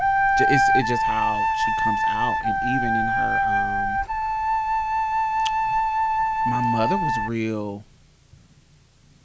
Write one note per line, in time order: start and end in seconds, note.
0.00 0.80 G5
0.80 2.42 A5
2.42 4.04 G5
4.07 7.28 A5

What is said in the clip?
it's it's just how she comes out, and even in her, um, my mother was real